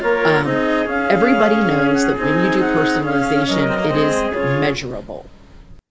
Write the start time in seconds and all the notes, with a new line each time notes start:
0.00 A#3 F4 A#4 C#5
0.43 C4 D#4 G#4 D#5
0.86 C#4 F5
1.30 C#3
1.74 C#4
1.93 F#5
2.17 C4 D#4 G#5
2.60 F#5
3.03 C#4 F5
3.47 F#3 A#4 D#5
3.68 C4
3.78 A#3
3.89 G#3 C4 G#4
4.30 C#3 F4 C#5